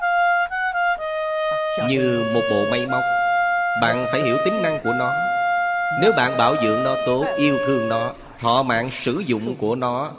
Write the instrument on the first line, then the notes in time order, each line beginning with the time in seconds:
clarinet
0.00 F5
0.49 F#5
0.73 F5
0.97 D#5
1.95 C#5
2.87 F5
3.84 D#5
4.83 F5
6.21 D#5
7.18 C#5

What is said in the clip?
Như một bộ máy móc Bạn phải hiểu tính năng của nó. Nếu bạn bảo dưỡng nó tốt Yêu thương nó Thọ mạng sử dụng của nó